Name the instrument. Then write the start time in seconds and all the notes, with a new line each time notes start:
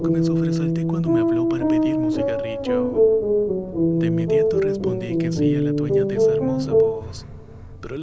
tuba
0.00 E3
1.04 E4
1.60 D#4
2.16 C#4
2.65 B3
2.94 A3
3.21 G#3
3.47 F#3
3.74 E3
4.27 A3
4.52 G3
4.82 F#3
5.08 E3
5.36 D3
5.88 G3
6.15 A3
6.40 C4
6.70 A3